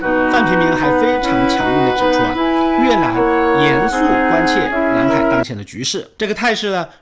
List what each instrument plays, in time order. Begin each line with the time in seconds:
0.00 bassoon B2, clarinet D#4, oboe F#4, flute B4
0.79 bassoon B3, oboe B4, flute F#5
1.20 bassoon C#4, clarinet E4
1.57 bassoon D#4, clarinet F#4
1.96 bassoon B3, clarinet D#4
2.34 bassoon E4, clarinet E4, flute G#5
3.12 bassoon A#3, oboe C#5, flute F#5
3.90 bassoon C4, clarinet D#4, oboe G#4
4.69 bassoon C#4, clarinet E4, flute E5
5.08 oboe A#4